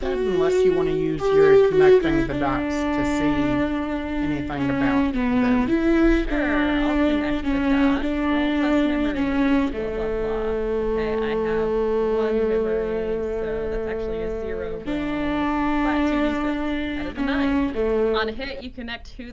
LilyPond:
\new Staff \with { instrumentName = "viola" } { \time 4/4 \tempo 4 = 105 fis'2 g'4 fis'8 e'8 | d'1 | cis'4 b4 e'4 d'4~ | d'4 cis'4 d'2 |
cis'4 a2.~ | a1~ | a2 d'2~ | d'2 cis'4 a4 | }